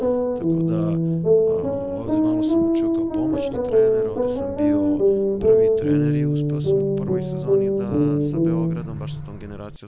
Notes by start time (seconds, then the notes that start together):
0.00 B3
0.41 E3
1.23 A3
1.62 C#4
2.08 D#4
2.48 E4
3.10 D#4
3.32 C#4
3.53 B3
3.70 A3
4.16 B3
4.35 C#4
4.56 D4
4.98 G3
5.42 A3
5.81 D3
6.64 G3
7.07 F#3
7.46 G3
7.91 D3
8.33 E3